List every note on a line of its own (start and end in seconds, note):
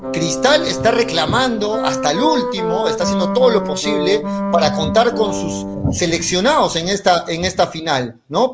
0.00 1.69 C3
1.70 2.12 C4
2.12 2.54 B3
2.55 2.98 A3
2.99 3.39 G3
3.39 3.81 F#3
3.81 4.21 D3
4.21 5.06 G3
5.09 5.93 G2